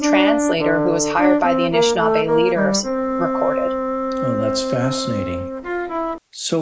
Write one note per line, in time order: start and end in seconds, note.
0.00 0.56 D4
0.58 1.14 D3
1.18 1.41 D4
1.41 1.69 C4
1.72 1.96 A#3
1.96 2.24 A3
2.26 2.54 A#3
2.55 2.82 G3
2.82 5.63 C4
5.63 5.89 F4
5.89 6.17 E4